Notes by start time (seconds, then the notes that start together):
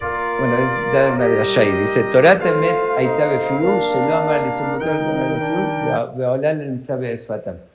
0.00 A#3 F4 A#4 D5
1.18 G3 G4 D#5
2.39 A3 F4 C5 F5
3.02 D#4
3.59 A#3 D4 A#4
4.79 D#3 D#4 G5
5.39 D4